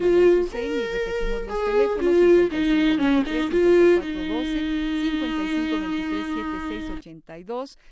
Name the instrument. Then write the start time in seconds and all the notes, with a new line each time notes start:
viola
0.00 F4
0.52 A#4
1.49 G#4
2.00 F4
2.51 D#4
2.98 C#4
3.25 D#4
3.51 F4
4.00 D#4